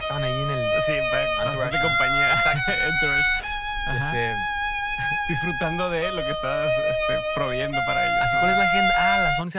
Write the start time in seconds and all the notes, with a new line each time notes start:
0.00 D#5
1.71 F5
2.55 F#5
3.42 G#5
6.01 D#5
7.72 F5